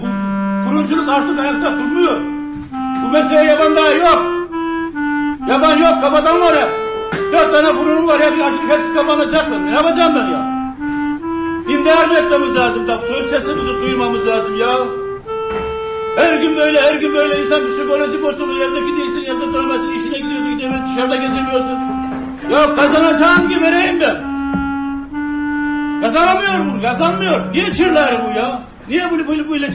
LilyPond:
\new Staff \with { instrumentName = "clarinet" } { \time 4/4 \tempo 4 = 67 g4 d'2 c'4 | g'8 f'8 e'8 d'8 c'4 a'4 | g'8 f'8 e'4. d'8 c'4 | d'8 e'8 f'4. ais'8 g'4~ |
g'4 a'2 g'4~ | g'8 f'4 e'4 d'8 c'4~ | c'4 d'2 cis'4 | d'4~ d'16 a16 g8 fis4 b4 | }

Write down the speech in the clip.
Bu fırıncılık artık ayakta durmuyor. Bu mesleğe yaban daha yok. Yaban yok, kafadan var hep. Dört tane fırınım var ya bir açlık hepsi kapanacaklar. Ne yapacağım ben ya? İntihar mı etmemiz lazım da söz sesimizi duymamız lazım ya. Her gün böyle, her gün böyle insan psikoloji bozuluyor. Evdeki değilsin, evde duramazsın, işine gidiyorsun, gidemiyorsun, dışarıda gezemiyorsun. Ya kazanacağım ki vereyim ben. Kazanamıyor bu, kazanmıyor. Niye çırlarım bu ya? Niye bunu böyle, böyle